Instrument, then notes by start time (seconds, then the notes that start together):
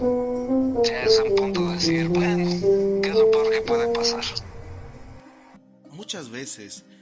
tuba
0.00 B3
0.48 C4
0.74 A#3
1.03 A3
1.28 G3
1.54 F3
1.83 E3
2.08 F3
2.61 G3
3.12 A3
3.67 A#3